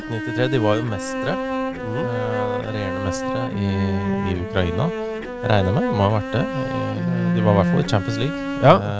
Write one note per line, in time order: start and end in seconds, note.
0.00 0.87 D#4
0.87 1.74 C4
1.76 2.63 B3
2.64 3.50 C4
3.50 4.34 G3
4.34 5.21 A3
5.25 6.10 B3
6.10 6.96 C4
6.96 7.83 F3
7.85 8.69 C#4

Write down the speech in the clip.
1993. De var jo mestere. Mm. eh, regjerende mestere i, i Ukraina. Regner med, Det må ha vært det. Eller, de var i hvert fall i Champions League. Ja.